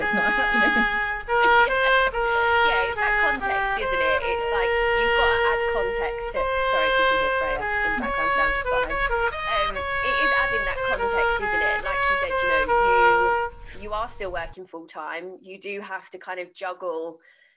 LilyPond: \new Staff \with { instrumentName = "oboe" } { \time 4/4 \tempo 4 = 142 gis'2. ais'4 | c''4 ais'2 gis'4 | g'4 c''4 ais'2~ | ais'2. c''4~ |
c''2 gis'4 cis''4~ | cis''8 b'8 cis''8 ais'8 dis''4 cis''4~ | cis''4. c''8 ais'4 gis'4 | cis''4 c''4 ais'2 | }